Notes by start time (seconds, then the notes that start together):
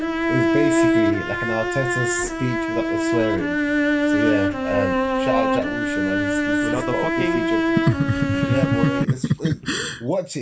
0.00 E4
1.13 F4
2.27 E4
3.39 D4
4.52 C4
5.62 D4
6.80 E4
7.91 C#4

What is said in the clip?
it was basically like an Arteta speech without the swearing. So yeah, um, shout out Jack Wilshere, man. He's, he's Without he's the got fucking- future. yeah, boy. It's, it, watch it.